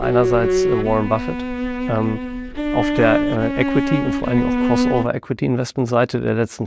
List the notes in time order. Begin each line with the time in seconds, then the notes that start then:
0.02 F#3
0.85 B3
2.56 D4
3.38 C#4
4.24 B3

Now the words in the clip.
Einerseits äh, Warren Buffett ähm, auf der äh, Equity und vor allen Dingen auch Crossover Equity Investment Seite der letzten